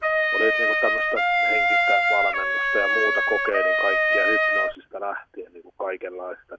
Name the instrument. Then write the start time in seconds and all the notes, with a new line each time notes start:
trumpet
0.02 D#5
1.16 F5
2.33 C#5
3.52 D#5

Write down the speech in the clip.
oli niin kuin tämmöistä henkistä valmennusta ja muuta kokeilin kaikkia hypnoosista lähtien niin kuin kaikenlaista.